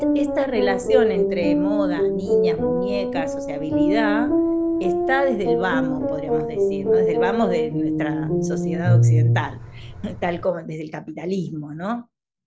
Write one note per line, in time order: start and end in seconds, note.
0.00 0.25 D4
0.25 0.54 C#4
0.56 0.84 B3
0.86 1.13 A3
1.13 1.42 G3
1.42 1.96 D4
1.96 2.25 G3
2.27 2.56 A3
2.58 3.14 B3
3.14 3.71 C#4
3.71 4.28 D4
4.29 4.83 E4
4.83 5.40 F4
5.44 5.70 A#3
5.70 5.99 C4
6.00 6.27 C#4
6.27 6.55 A#3
6.55 6.83 G3
6.85 7.13 A3
7.13 7.70 A#3
7.70 8.27 D#3
8.29 8.84 F3
8.84 9.41 A#2